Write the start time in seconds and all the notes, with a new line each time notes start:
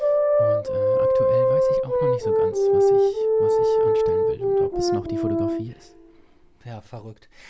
0.00 D5
0.65 C5
1.88 B4
2.21 A4
2.52 G4
3.12 A4
4.39 G4
4.72 F4
5.04 E4